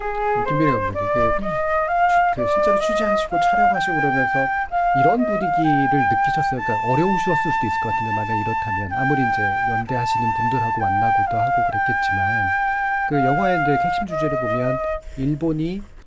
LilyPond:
\new Staff \with { instrumentName = "flute" } { \time 4/4 \tempo 4 = 128 gis'4 c''4 d''4 dis''4 | f''4 d''4 dis''4 f''4 | g''2 f''4 dis''8 f''8 | g''2 a''2~ |
a''2. g''4~ | g''4 a''2 g''4 | f''4 g''2. | f''2 dis''2 | }